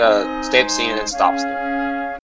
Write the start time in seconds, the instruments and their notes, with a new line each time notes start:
0.00 bassoon C4, clarinet D#4, oboe D#5, flute G#5
0.55 bassoon G#3, oboe C5
1.10 bassoon C#4, clarinet C#4, oboe G#4, flute F5